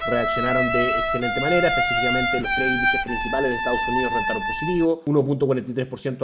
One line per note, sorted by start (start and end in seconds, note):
0.00 1.21 E5
1.21 2.42 F5
2.43 3.04 G5
3.07 4.86 A5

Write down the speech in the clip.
reaccionaron de excelente manera, específicamente los tres índices principales de Estados Unidos rentaron positivo, 1.43%